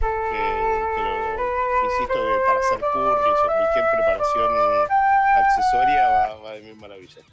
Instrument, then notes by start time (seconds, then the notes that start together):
flute
0.01 A4
1.37 B4
2.08 C5
2.81 D5
3.48 E5
4.18 D5
4.88 G5
5.57 F#5